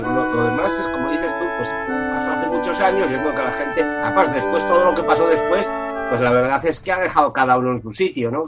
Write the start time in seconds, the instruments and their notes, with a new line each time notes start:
0.00 tuba D#4, trombone F#4, oboe B4, clarinet F#5
0.62 trombone E4, tuba E4, clarinet G#5
1.25 tuba C#4, oboe A4
1.86 tuba C4, trombone D4, clarinet F#5
2.50 tuba B3, oboe B4, clarinet G5
3.10 tuba C#4, trombone E4, oboe A4
3.75 trombone D4, tuba D4, clarinet F#5
4.35 tuba G3, oboe B4, clarinet G5
4.98 tuba A3, oboe A4, clarinet E5
5.62 trombone C#4
5.93 oboe G4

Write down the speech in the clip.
Lo, demás es, como dices tú, pues pasó hace muchos años. Yo creo que la gente, además, después, todo lo que pasó después, pues la verdad es que ha dejado cada uno en su sitio, ¿no?